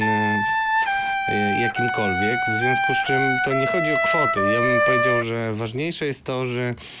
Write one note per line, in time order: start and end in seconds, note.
0.00 0.85 A5
0.85 1.72 G5
1.74 2.61 F#5
2.61 3.04 G5
3.05 3.48 F#5
3.49 4.35 E5
4.35 5.22 D5